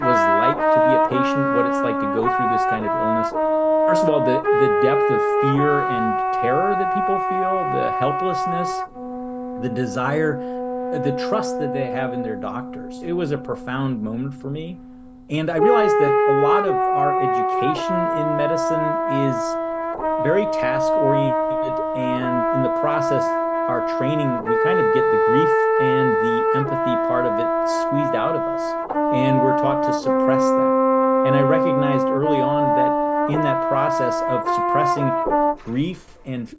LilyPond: \new Staff \with { instrumentName = "trombone" } { \time 4/4 \tempo 4 = 54 e'8 dis'8 cis'4 fis'8 e'8 dis'4 | gis'4 fis'2. | b1~ | b2 gis'4 fis'4 |
e'2 dis'2 | e'2 a'2 | e'2 d'4 c'4~ | c'4 d'4 e'4 f'8 e'16 d'16 | }